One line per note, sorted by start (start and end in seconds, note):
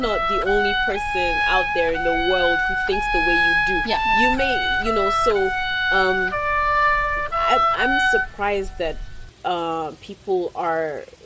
0.00 0.45 E5
0.45 0.94 F#5
0.94 1.92 G#5
1.94 2.91 F#5
2.91 3.88 G#5
3.88 4.37 A5
4.37 4.85 F#5
4.85 5.33 E5
5.34 6.31 F#5
6.31 7.29 D5
7.31 7.77 E5
7.77 8.26 F#5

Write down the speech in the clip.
not the only person out there in the world who thinks the way you do. Yeah. you may, you know, so um, I, I'm surprised that uh, people are